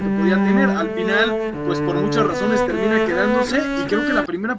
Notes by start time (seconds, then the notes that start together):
0.00 G3
0.78 A3
1.53 D3
2.31 B3
2.70 A3
3.09 B3
3.50 C#4
3.89 D4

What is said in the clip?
que podía tener. Al final, pues por muchas razones termina quedándose y creo que la primera